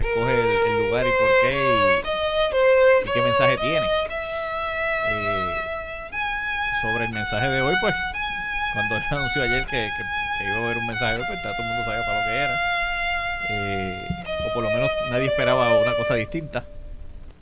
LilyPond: \new Staff \with { instrumentName = "violin" } { \time 4/4 \tempo 4 = 118 ais'2 c''4 cis''4 | dis''4 c''4 cis''4 dis''4 | e''1 | gis''2 fis''2 |
gis''2 fis''4 gis''4~ | gis''4. fis''8 f''2~ | f''1 | dis''2 d''2 | }